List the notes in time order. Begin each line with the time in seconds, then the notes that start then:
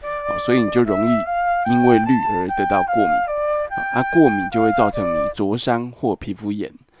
0.02 D5
0.84 E5
1.25 F5
1.64 G5
2.05 A5
2.48 G5
2.87 F5
3.27 D5
3.69 G5
4.51 F5
4.92 D5